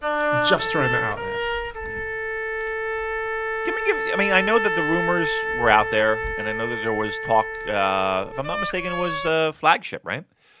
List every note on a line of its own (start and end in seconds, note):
0.01 0.57 D4
0.57 1.15 A4
1.15 1.73 A#4
1.74 8.43 A4
8.43 8.72 D5
8.75 9.31 C#5